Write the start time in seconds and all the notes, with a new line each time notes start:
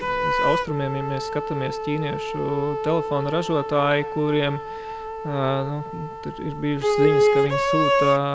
0.00 B4
0.67 A4
6.81 G#4
7.49 C#5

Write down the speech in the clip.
uz austrumiem, ja mēs skatāmies ķīniešu telefonu ražotāji, kuriem ir nu, tur ir bijušas ziņas, ka viņi sūta